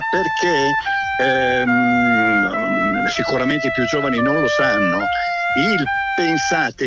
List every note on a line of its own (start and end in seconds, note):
0.00 0.83 A5
0.84 1.66 G5
1.66 2.49 F5
2.52 2.92 E5
2.92 3.13 F5
3.14 4.16 E5
4.16 4.99 D5
4.99 5.82 F5
5.84 6.68 G5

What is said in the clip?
perché ehm, sicuramente i più giovani non lo sanno, il pensate